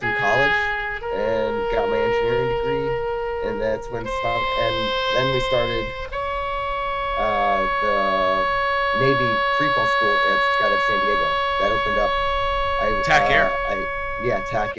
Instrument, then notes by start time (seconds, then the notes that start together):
oboe
0.01 G#4
1.01 A#4
4.04 C5
6.11 C#5